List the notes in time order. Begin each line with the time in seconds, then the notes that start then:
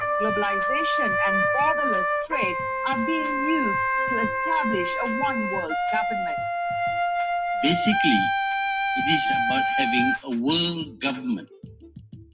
0.00 D5
2.31 C5
5.68 F5
7.90 G5